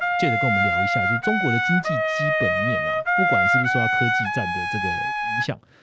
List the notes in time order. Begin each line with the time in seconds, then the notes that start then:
0.00 F5
1.22 F#5
1.83 D#5
3.05 F5
3.64 F#5
4.25 G#5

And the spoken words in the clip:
借着跟我们聊一下，就是中国的经济基本面啊，不管是不是受到科技战的这个影响，